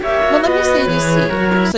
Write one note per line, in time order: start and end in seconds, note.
0.00 0.45 A#3
0.00 0.22 G4
0.00 0.44 C#5
0.00 0.44 E5
0.23 0.88 F#4
0.44 0.86 B3
0.44 1.28 B4
0.44 0.85 D#5
0.85 1.30 E3
0.85 1.29 G#4
0.85 1.71 C#5
1.28 1.72 F#3
1.28 1.51 F#4
1.28 1.71 A#4
1.54 1.72 E4